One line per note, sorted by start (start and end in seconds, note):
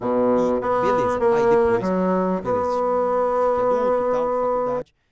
0.00 0.61 B2
0.61 1.19 B3
1.19 1.80 A#3
1.80 2.41 F#3
2.44 4.82 B3